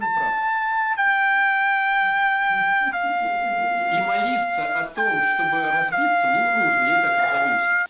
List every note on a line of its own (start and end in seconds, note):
0.00 0.97 A5
0.97 2.92 G5
2.92 4.89 F5
4.95 5.91 G5
5.91 7.86 F5